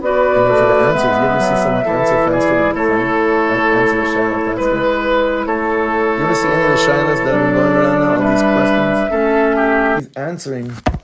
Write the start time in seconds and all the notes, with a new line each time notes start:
0.00 B3 F#4 B4 D5
0.48 A3
0.91 G#3 B3 E5
1.38 F#3
1.84 E3 E4 A4
2.29 G#4 D5
2.73 A3 A4 C#5
4.56 G#3 B4
5.45 A3 A4 C#5
6.40 E3
7.28 F#3 D4 D5
8.17 G3 B4 E5
9.09 A3 C#4 A4
9.55 G4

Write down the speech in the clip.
And then for the answers, you ever see someone answer faster than Reb Chaim? Answer a shaila faster? You ever see any of the shilas that have been going around now, all these questions? He's answering